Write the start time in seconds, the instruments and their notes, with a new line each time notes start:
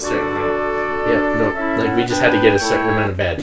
0.00 bassoon D3, clarinet F#4, oboe A4, flute D5
1.03 bassoon D4
1.53 bassoon C#4, clarinet E4, flute E5
1.82 flute F#5
2.05 bassoon B3, clarinet D4, oboe B4, flute G5
2.58 bassoon A3, clarinet E4, oboe C#5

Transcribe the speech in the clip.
certain amount. Yep. No, like we just had to get a certain amount of badges.